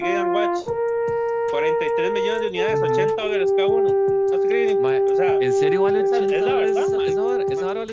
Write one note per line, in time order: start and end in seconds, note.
0.00 0.64 F4
0.66 2.55 A#4
2.55 3.19 A4
3.20 7.88 G4